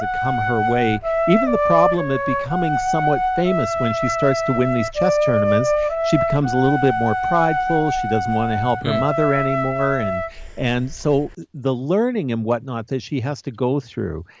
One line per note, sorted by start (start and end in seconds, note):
0.00 0.98 F#5
1.02 1.46 E5
1.46 1.95 D5
1.97 2.46 C#5
2.47 3.44 F#5
3.44 4.91 E5
4.94 5.89 D5
5.89 6.38 E5
6.42 8.85 F#5
8.85 10.33 E5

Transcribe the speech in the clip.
that come her way, even the problem of becoming somewhat famous when she starts to win these chess tournaments, she becomes a little bit more prideful. She doesn't want to help her hmm. mother anymore. And, and so the learning and whatnot that she has to go through